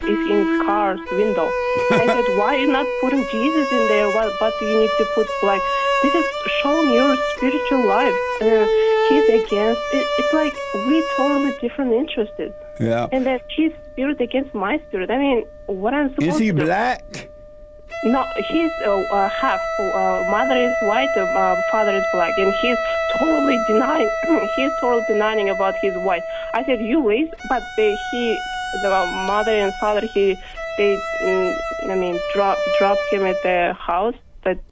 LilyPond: \new Staff \with { instrumentName = "violin" } { \time 4/4 \tempo 4 = 57 e'4 b'2 cis''4 | d''4 cis''4 d''4 b'4 | a'4 d''4 cis''4 d''4~ | d''1~ |
d''4 e''2.~ | e''1~ | e''2 fis''2~ | fis''4 e''4. d''4. | }